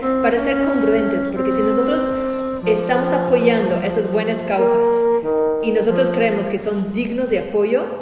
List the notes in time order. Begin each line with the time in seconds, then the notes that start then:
0.00 C4
0.35 C#4
1.35 C4
2.62 F3
4.56 A#3
5.21 D#3
5.88 F3